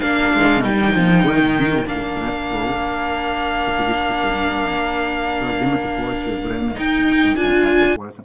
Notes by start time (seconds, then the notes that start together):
0.00 A#3 D4 A#4 F5
0.33 G#3
0.62 G3 D#4 G5
0.94 F3
1.24 D#3
1.86 A#3 D4 F5
6.74 D#4 G5
7.35 D4 F4 G#5